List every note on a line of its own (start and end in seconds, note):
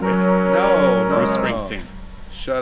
0.00 1.57 F#3
0.00 1.06 F#3
0.00 1.58 C#4
0.00 1.57 A#4
1.06 1.58 G#3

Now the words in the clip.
Wick, no, no, Bruce no, no. Springsteen. Shut